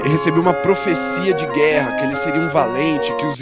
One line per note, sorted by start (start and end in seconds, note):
0.00 0.44 C#3
0.00 0.42 F4
0.00 0.42 G#4
0.00 0.43 C#5
0.42 0.85 C#4
0.42 1.28 G#4
0.42 1.68 C#5
0.42 1.27 F5
0.85 1.27 C4
1.27 1.69 A#3
1.27 1.48 F#4
1.27 1.50 F#5
1.48 1.69 F4
1.48 1.71 A#5
1.70 2.12 C4
1.70 2.12 D#4
1.70 2.11 D#5
1.70 2.12 G#5
2.11 2.54 C#4
2.11 2.54 G#4
2.11 3.35 C#5
2.11 2.54 F5
2.55 2.94 F#3
2.55 3.07 F#4
2.55 3.35 A#5
2.94 3.35 A#3
3.07 3.35 F4